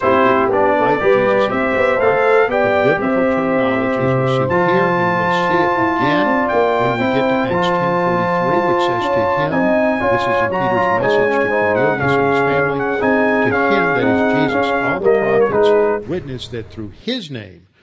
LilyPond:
<<
  \new Staff \with { instrumentName = "trumpet" } { \time 4/4 \tempo 4 = 120 c''4 d''2 e''4 | f''4 g''4 e''2~ | e''4 a''2.~ | a''4 g''2 a''4~ |
a''2. gis''4~ | gis''4 ais''4 gis''4. fis''8 | f''4. fis''8 gis''4 f''4 | fis''4 f''4 dis''8. cis''16 b'4 | }
  \new Staff \with { instrumentName = "horn" } { \time 4/4 g'4. a'8 b'4 c''4~ | c''4 d''4 c''2~ | c''1 | d''2 c''2~ |
c''2 cis''4 dis''4 | cis''2. c''4 | gis'1~ | gis'2 ais'4 gis'4 | }
  \new Staff \with { instrumentName = "trombone" } { \time 4/4 e'4 d'4 g'2 | a'4 g'2.~ | g'4 f'2.~ | f'2 e'4 f'4~ |
f'2. dis'4 | f'4 fis'8 f'8 dis'8 cis'8 dis'4 | cis'2 dis'4 cis'4 | dis'4 cis'4 ais4 dis'4 | }
  \new Staff \with { instrumentName = "tuba" } { \time 4/4 c'4 b4 g4 c'8 b8 | a4 b4 c'2 | c4 f2 f'8 e'8 | d'8 c'8 ais4 c'4 f4~ |
f4 f'4 cis'4 c'4 | cis'4 fis4 gis2 | cis4 cis'4 c'4 cis'4 | c'4 cis'4 g4 gis4 | }
>>